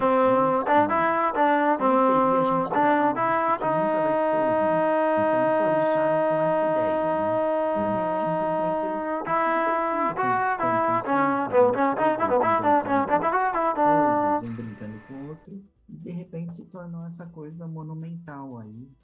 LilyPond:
\new Staff \with { instrumentName = "trombone" } { \time 4/4 \tempo 4 = 133 c'4. d'8 e'4 d'4 | c'2 d'4 e'4 | dis'1~ | dis'1~ |
dis'1~ | dis'8 e'2 fis'4 e'8~ | e'8 cis'4 b8 cis'8 dis'8 e'16 b16 e'8 | d'8 cis'8 d'16 e'16 fis'8 e'8 d'4. | }